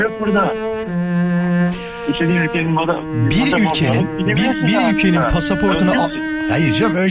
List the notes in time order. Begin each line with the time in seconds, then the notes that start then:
0.00 A3
0.86 F3
1.73 A#3
2.64 D#3
4.36 D#4
5.23 D4
6.09 D#4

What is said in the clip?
yok burada. İstediğin ülkenin Bir ülkenin bir, bir ülkenin pasaportunu al-. Hayır canım öyle